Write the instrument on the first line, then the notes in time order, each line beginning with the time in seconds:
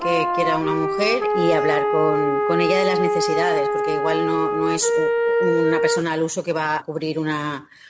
trombone
0.00 F4
0.61 G4
1.20 G#4
4.82 A#4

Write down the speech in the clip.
que quiera una mujer y hablar con, con ella de las necesidades, porque igual no, no es una persona al uso que va a cubrir una,